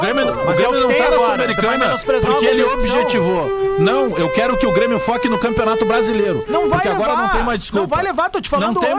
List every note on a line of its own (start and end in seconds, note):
0.00 0.34 D5
0.34 0.68 C5
0.68 1.34 B4
1.34 2.02 E5
2.05 2.71 A4
2.71 3.39 B4
3.43 4.11 G4
4.11 5.10 C5
5.10 5.45 B4
5.46 6.46 A4
6.46 6.80 G#4